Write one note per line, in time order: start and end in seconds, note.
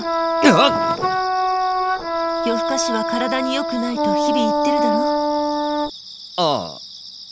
0.00 0.98 E4
1.01 1.99 F#4
2.00 3.93 E4
3.93 5.90 D4